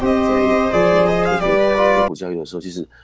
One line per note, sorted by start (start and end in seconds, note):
0.00 0.70 C4
0.00 0.70 G4
0.00 1.40 C5
0.00 0.72 D#5
0.72 1.40 F3
0.72 1.40 G#4
0.72 1.07 D5
1.07 1.24 D#5
1.24 1.40 F5
1.40 2.08 G3
1.40 1.74 G4
1.40 2.08 B4
1.40 2.08 D5
1.76 2.08 F4